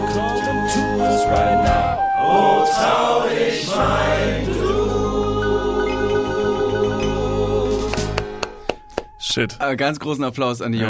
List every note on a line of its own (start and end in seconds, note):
0.00 0.97 G#5
0.99 1.94 F5
1.94 2.90 G5
2.90 9.64 G#5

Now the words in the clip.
Come to us right now. Oh, trau dich, mein Shit. Äh, Ganz großen Applaus an die Ja.